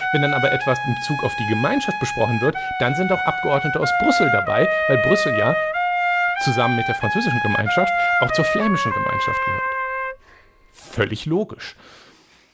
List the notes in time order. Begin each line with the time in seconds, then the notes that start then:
0.00 F#5
0.59 G#5
2.53 F#5
3.81 F5
4.45 D#5
5.73 F5
6.35 G5
7.00 G#5
7.65 F5
8.29 D#5
8.60 C#5
8.90 C5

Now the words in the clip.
Wenn dann aber etwas in Bezug auf die Gemeinschaft besprochen wird, dann sind auch Abgeordnete aus Brüssel dabei, weil Brüssel ja zusammen mit der französischen Gemeinschaft auch zur flämischen Gemeinschaft gehört. Völlig logisch.